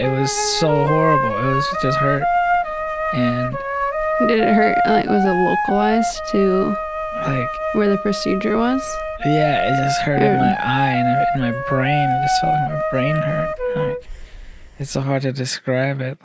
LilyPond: \new Staff \with { instrumentName = "flute" } { \time 4/4 \tempo 4 = 137 gis'4. ais'8 c''4 cis''4 | dis''4 f''4 dis''2 | cis''4 dis''4 f''4. fis''8 | gis''4 fis''8 f''8 dis''2~ |
dis''1~ | dis''4 f''2 fis''4 | gis''4 f''4 cis''4 fis''4~ | fis''4 dis''2 b'4 | }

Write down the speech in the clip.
It was so horrible. It was just hurt, and Did it hurt? Like was it localized to like where the procedure was? Yeah, it just hurt in my eye and in my brain. It just felt like my brain hurt. Like it's so hard to describe it.